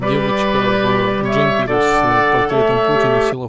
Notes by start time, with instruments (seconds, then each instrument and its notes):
0.00 bassoon G3, clarinet G4, oboe B4, flute D5
1.24 oboe C#5, flute E5
1.66 bassoon D3, clarinet A4, oboe D5, flute F#5
2.48 bassoon A3, oboe C#5, flute E5
2.93 clarinet G4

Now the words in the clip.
Девочка в джемпере с портретом Путина села